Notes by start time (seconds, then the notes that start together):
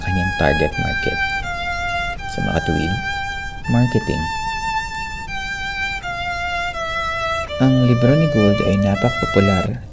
0.00 G#5
0.72 G5
1.42 F5
2.18 G5
3.63 A5
5.27 G5
6.02 F5
6.73 E5
7.48 D5
8.94 E5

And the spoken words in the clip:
kanyang target market. Sa makatuwid, marketing. Ang libro ni Gould ay napakpopular